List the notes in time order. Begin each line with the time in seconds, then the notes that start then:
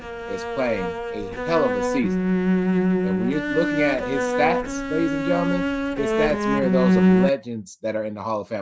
0.00 A#3
1.35 B3
2.02 F#3
3.31 D4
3.99 B3
4.65 C#4
5.97 A3
6.31 G#3
6.62 F#3